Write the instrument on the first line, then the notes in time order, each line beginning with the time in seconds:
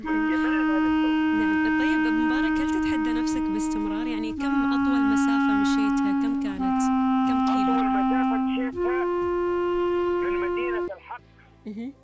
clarinet
0.03 D#4
4.37 C#4
6.56 C4
8.73 F4